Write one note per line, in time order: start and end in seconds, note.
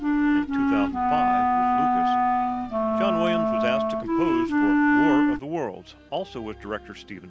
0.00 0.45 D4
0.45 0.90 C#4
0.91 2.69 B3
2.69 4.03 A3
4.04 4.47 E4
4.47 5.37 D4